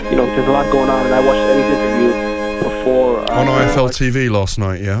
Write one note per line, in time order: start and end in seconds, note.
0.00 3.27 G#3
0.00 3.30 D#4
0.00 3.29 C5
0.00 3.29 G#5
3.29 3.54 A#3
3.29 3.78 D4
3.29 3.50 A#4
3.29 3.78 F5
3.50 3.78 B3
3.50 3.75 G#4